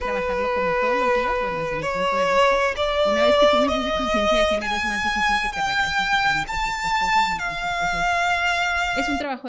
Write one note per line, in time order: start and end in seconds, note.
0.00 1.82 B4
1.82 2.74 C#5
2.76 3.68 D5
3.68 4.60 D#5
4.61 5.52 G#5
5.52 6.44 G5
6.47 7.38 A5
7.38 9.23 F5